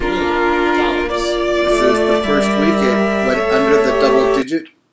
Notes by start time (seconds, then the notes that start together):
0.00 A#3 D4 F4 A#4
1.09 F4 D5
1.70 A3
2.22 G3 A#4 E5
3.33 A3 A4 C#5
3.88 G4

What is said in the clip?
million. This is the first week it went under the double digit,